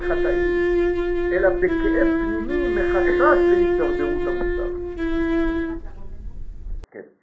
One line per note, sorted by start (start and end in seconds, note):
0.00 1.66 F4
1.66 2.47 E4
2.47 4.96 F4
4.96 5.79 E4